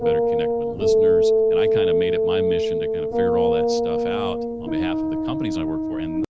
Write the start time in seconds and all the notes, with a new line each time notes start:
0.00 A#3
0.79 A3
3.12 A#3
4.66 D#4